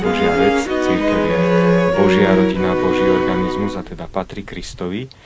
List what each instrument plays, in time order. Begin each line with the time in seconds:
0.00 cello G#3, viola B3, violin G#4 F5
0.34 cello A#3, viola C#4
0.65 cello B3, viola D#4, violin F#4 D#5
0.97 cello G#3, violin B4
1.28 cello F3, viola G#4, violin C#5
1.91 cello F#3, viola F#4, violin A#4
2.24 viola E4
2.53 cello B2, viola D#4, violin F#4 B4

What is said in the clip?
Božia vec. Církev je Božia rodina, Boží organizmus a teda patrí Kristovi.